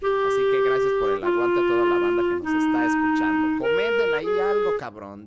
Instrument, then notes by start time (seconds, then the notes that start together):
clarinet
0.02 G4
1.22 F4
2.42 D#4
3.61 A#4
4.22 G#4